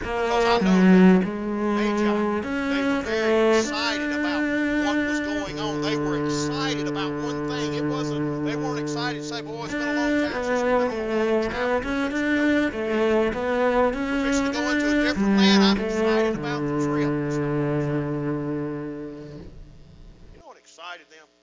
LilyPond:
\new Staff \with { instrumentName = "cello" } { \time 4/4 \tempo 4 = 99 ais4 fis4 gis2 | cis'4 a4 d'2~ | d'4 d2.~ | d1 |
d'4 b4 a4 b8 cis'8 | d'4 a4 b4 cis'4 | d'4 g4 a4 d4~ | d1 | }